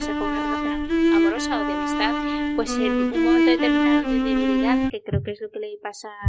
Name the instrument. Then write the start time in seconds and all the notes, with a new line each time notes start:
viola
0.00 D4
0.89 E4
1.35 D4
2.66 B3
3.14 E4
3.58 D4
4.02 C4